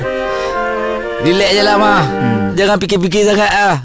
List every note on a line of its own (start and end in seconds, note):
0.00 0.28 C4
0.00 0.51 G4
0.00 1.02 C5
0.00 0.51 D#5
0.28 0.53 A#3
0.51 1.01 A3
0.51 1.52 F4
0.51 0.74 F5
0.74 0.99 D#5
1.01 1.52 A#3
1.01 1.53 A#4
1.01 1.52 D5
1.52 2.03 C4
1.52 2.03 D#4
1.52 2.56 G4
1.52 2.06 C5
2.05 2.57 G3
2.05 2.56 D4
2.05 2.58 A#4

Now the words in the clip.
Relax je lah ma. Hmm. Jangan fikir-fikir sangat ah.